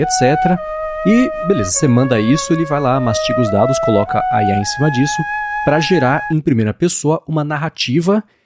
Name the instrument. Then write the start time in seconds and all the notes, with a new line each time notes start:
flute
0.00 F#5
0.55 D#5
1.73 C#5
2.90 D#5
3.46 E5
4.04 F#5
4.60 G#5